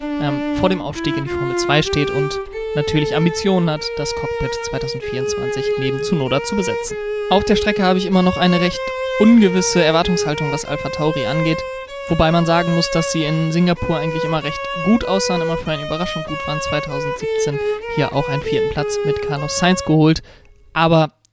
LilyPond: \new Staff \with { instrumentName = "violin" } { \time 4/4 \tempo 4 = 96 d'4. e'8 f'4 g'4 | a'2 ais'2 | gis'2 ais'4 gis'4~ | gis'4 cis''4 c''4 ais'4 |
gis'8 ais'8 c''2 cis''4~ | cis''2 b'4 cis''4 | b'4 dis''4 cis''4 b'8 a'8 | gis'8 ais'8 b'8 a'8 gis'4 cis''4 | }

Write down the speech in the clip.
ähm, vor dem Aufstieg in die Formel 2 steht und natürlich Ambitionen hat, das Cockpit 2024 neben Tsunoda zu besetzen. Auf der Strecke habe ich immer noch eine recht ungewisse Erwartungshaltung, was Alpha Tauri angeht. Wobei man sagen muss, dass sie in Singapur eigentlich immer recht gut aussahen, immer für eine Überraschung gut waren. 2017 hier auch einen vierten Platz mit Carlos Sainz geholt. Aber